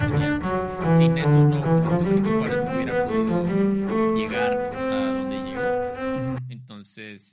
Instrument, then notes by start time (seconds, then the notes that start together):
double bass
0.00 D4
0.12 D3
0.20 D4
0.41 F#3
0.83 E3
1.22 D3
1.64 E3
1.89 F3
2.03 G3
2.25 A3
2.48 B3
2.67 C4
2.88 B3
3.09 A3
3.28 F3
3.47 G3
3.89 A3
4.32 B3
4.73 C4
5.54 B3
5.95 C4